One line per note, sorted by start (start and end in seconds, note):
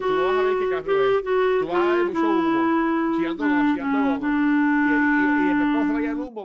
0.00 0.81 F#4
0.85 1.22 G4
1.22 1.64 F#4
1.71 2.11 F4
2.11 3.37 E4
3.37 3.77 D4
3.77 4.19 C#4
4.19 6.27 D4